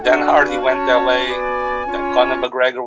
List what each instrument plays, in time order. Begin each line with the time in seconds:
0.00 bassoon D4, clarinet F#4, oboe A4, flute F#5
0.30 oboe B4, flute G#5
0.47 flute F5
0.61 bassoon C#4, oboe C#5, flute A5
1.23 bassoon B3, oboe D5, flute G#5
1.85 bassoon C#4, clarinet F4, oboe C#5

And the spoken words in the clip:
Dan Hardy went that way. Then Conor McGregor